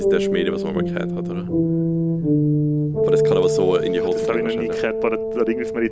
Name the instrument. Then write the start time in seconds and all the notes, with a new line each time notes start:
tuba
0.00 G3
0.74 F3
1.50 E3
2.21 D3
2.94 A3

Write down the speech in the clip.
ist der Schmäde, was man mal gehört hat, oder? Aber das kann aber so in die Hose Das habe ich noch nie gehört. Boah, da, da ringelst mir die